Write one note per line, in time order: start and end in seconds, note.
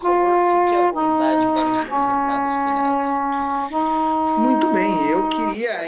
0.02 0.92 F4
0.92 1.85 D#4
1.86 3.69 C#4
3.69 5.54 D#4